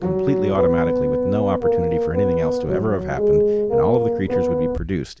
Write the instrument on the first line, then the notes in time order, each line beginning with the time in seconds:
tuba
0.01 F#3
0.55 B3
1.61 A#3
2.14 B3
2.68 F#3
3.17 G#3
3.70 A#3
4.29 B3